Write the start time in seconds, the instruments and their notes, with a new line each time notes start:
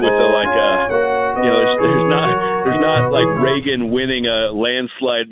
0.00 tuba G#3, trombone D#4, horn C5, trumpet G#5
0.43 tuba C#4, trombone F4, horn C#5
0.89 tuba A#3, trombone F#4, trumpet F#5
1.35 tuba B3, horn B4, trumpet D#5
1.76 tuba E3, trombone G#4, trumpet C#5
2.23 tuba F#3, trombone F#4, horn A#4
2.65 tuba D#3, trumpet D#5
2.71 horn B4
2.94 tuba B2
3.14 tuba E3, trombone G#4, trumpet C#5
3.34 tuba C#3, trombone E4, horn A#4
3.47 horn G#4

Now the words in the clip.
with a like a, you know, there's there's not there's not like Reagan winning a landslide